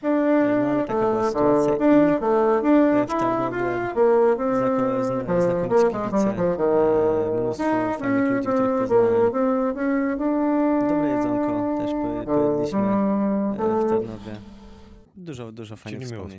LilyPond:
\new Staff \with { instrumentName = "bassoon" } { \time 4/4 \tempo 4 = 137 d'2 a4 d4 | d'4 a4 d'4 e'4 | f'4 ais4 c'2 | f4 ais8 gis8 g8 f8 dis4~ |
dis4~ dis16 dis'4 cis'4 c'8.~ | c'16 ais4 c'4 cis'4 d'8.~ | d'1 | d4 g2 a4 | }